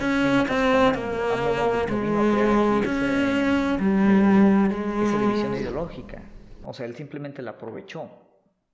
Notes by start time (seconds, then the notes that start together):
0.00 C#4
0.48 C4
0.94 A#3
1.89 G#3
2.85 C#4
3.79 G3
4.70 G#3